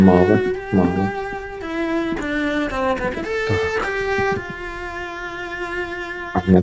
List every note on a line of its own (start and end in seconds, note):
0.00 0.54 F#4
0.54 1.61 G4
1.61 2.16 E4
2.19 2.70 D4
2.70 2.97 C4
2.99 3.12 B3
3.14 3.24 E4
3.24 3.78 A4
3.83 4.36 G4
4.36 6.54 F4